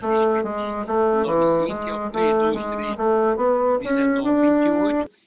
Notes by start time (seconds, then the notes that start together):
0.02 A3
0.43 G#3
0.87 A3
1.25 E3
1.68 G#3
2.13 A3
2.53 G#3
2.97 A3
3.36 B3
3.84 C#4
4.23 D4